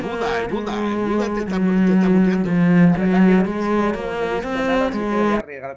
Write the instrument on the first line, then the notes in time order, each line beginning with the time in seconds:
cello
0.00 A#3
0.50 G#3
1.46 F#3
2.45 F3
2.96 F#3
3.45 G#3
3.94 A#3
4.43 C4
4.92 G#3